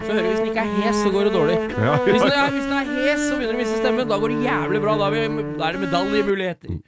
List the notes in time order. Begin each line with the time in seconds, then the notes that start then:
0.00 A3
0.59 G#3
1.12 A3
1.72 B3
2.29 C#4
2.85 D4
3.44 A3
4.01 D3
5.72 C#4